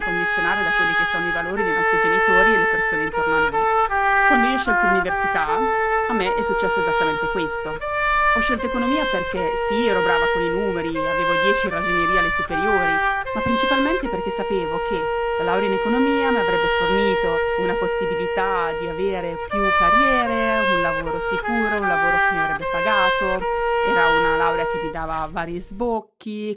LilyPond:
\new Staff \with { instrumentName = "oboe" } { \time 4/4 \tempo 4 = 77 gis'2 a'2 | ais'8 a'8 g'4 f'8 g'8 a'4 | ais'2 d''4 c''4 | ais'2 c''4 d''4 |
g'4 c''4 ais'2~ | ais'1~ | ais'4 d''4 c''4 ais'8 gis'8 | g'4 c''4 ais'2 | }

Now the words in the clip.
condizionare da quelli che sono i valori dei nostri genitori e le persone intorno a noi. Quando io ho scelto l'università, a me è successo esattamente questo. Ho scelto economia perché sì, ero brava con i numeri, avevo 10 in alle superiori, ma principalmente perché sapevo che la laurea in economia mi avrebbe fornito una possibilità di avere più carriere, un lavoro sicuro, un lavoro che mi avrebbe pagato. Era una laurea che mi dava vari sbocchi,